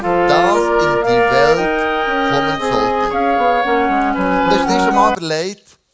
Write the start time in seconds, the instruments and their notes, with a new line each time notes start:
0.00 bassoon F3, clarinet F4, oboe A4, flute F5
0.52 bassoon A#3, oboe A#4, flute D5
1.02 clarinet A#4, oboe D5, flute F5
1.55 bassoon D#4, oboe D#5, flute G5
2.06 bassoon C#4
2.58 bassoon C4, clarinet G#4, flute G#5
3.10 bassoon C#4, oboe C#5, flute F5
3.37 bassoon B3
3.62 bassoon A#3, clarinet C#4, flute F#5
3.89 bassoon G#3
4.13 bassoon F#3, oboe B4, flute G#5
4.44 bassoon F3
4.64 bassoon F#3, oboe A#4, flute F#5
4.91 bassoon G#3, oboe B4